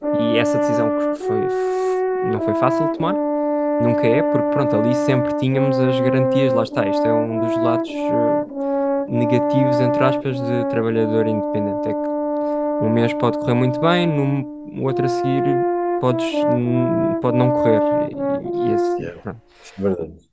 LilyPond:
\new Staff \with { instrumentName = "horn" } { \time 4/4 \tempo 4 = 101 d'2 fis'2 | e'4 d'2.~ | d'4~ d'16 c'2 d'8.~ | d'16 e'4 d'4 cis'4 d'8.~ |
d'4~ d'16 cis'4 d'4.~ d'16~ | d'1~ | d'4 f'2 e'8 d'8 | e'4 d'4. cis'8 f'4 | }